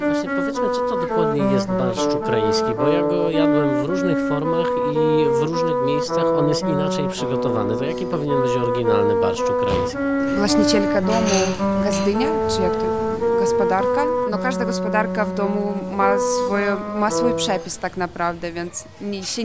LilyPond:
\new Staff \with { instrumentName = "bassoon" } { \time 4/4 \tempo 4 = 109 d'8 cis'8 b4 a8 g8 fis8 d8 | a4 d4 d'4 cis'4 | b4 ais4 b4 e4 | fis4 b,2 b4 |
ais4 b4 cis'4 d'4 | fis4 g4 a2 | ais4 b4 fis2~ | fis4 b4 gis4 e4 | }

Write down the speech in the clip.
Właśnie powiedzmy, co to dokładnie jest barszcz ukraiński, bo ja go jadłem w różnych formach i w różnych miejscach on jest inaczej przygotowany. To jaki powinien być oryginalny barszcz ukraiński? Właścicielka domu, gazdynia, czy jak to, gospodarka? No każda gospodarka w domu ma, swoje, ma swój przepis tak naprawdę, więc nie, się